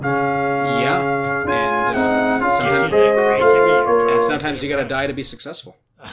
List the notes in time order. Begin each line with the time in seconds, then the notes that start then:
0.00 C#3 C#4 G#4 F5
1.44 C#4 F4 G#5
1.93 C4 D#4 F#5
2.40 C#4 F4 F5
2.64 G4 A#4
2.90 G#3 G#4 C5 D#5
3.15 F#4
3.39 A3 F4 F5
3.85 A#3 A#4 C#5